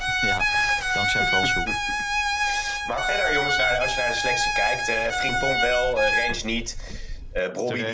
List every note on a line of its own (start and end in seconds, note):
0.00 0.39 F#5
0.39 0.81 G#5
0.81 1.66 F#5
1.66 2.93 G#5
2.97 3.80 F#5
3.80 5.08 G#5
5.09 5.94 F#5
5.96 6.38 G#5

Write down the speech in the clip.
ja dankzij Frans Hoek. Maar verder jongens, naar, als je naar de selectie kijkt. eh Frimpong wel, eh Range niet. eh Brobby Terecht.